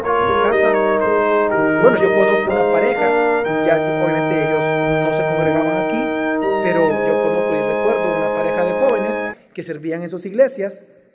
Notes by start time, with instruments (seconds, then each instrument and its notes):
0.00 tuba A#3, trombone F4, horn A#4, trumpet C#5
0.27 tuba G#3
0.50 tuba G3, trombone D#4, trumpet D#5
0.74 trumpet C#5
1.00 tuba G#3, trumpet C5
1.27 horn G#4
1.48 tuba D#3, horn G4, trumpet A#4
1.73 tuba F3, horn G#4
1.98 tuba G3, horn A#4, trumpet D#5
2.46 tuba G#3, horn C5, trumpet F5
2.94 tuba A#3, trombone D4, horn A#4
3.44 tuba D#3, trombone D#4, trumpet G5
5.44 tuba D#4
6.41 tuba G3, trumpet A#5
6.89 tuba G#3, horn C5, trumpet G#5